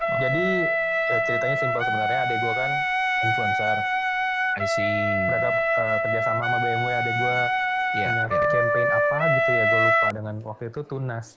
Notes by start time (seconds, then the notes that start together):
0.00 E5
1.80 F#5
4.59 E5
6.42 F#5
8.30 D5
9.20 E5